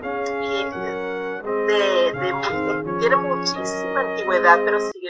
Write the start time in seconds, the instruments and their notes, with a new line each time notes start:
0.00 trombone C#4, tuba C#4, horn G#4, trumpet F5
0.71 tuba F#3, horn A#4, trumpet F#5
1.41 tuba G#3, trombone C4, horn G#4, trumpet D#5
2.12 tuba C#3, trombone C#4, trumpet F5
2.49 tuba D#3, trombone C4
2.83 tuba F3, trombone C#4, trumpet C#5
3.54 tuba F#3, horn A#4, trumpet D#5
4.24 tuba G#3, trombone C4, horn G#4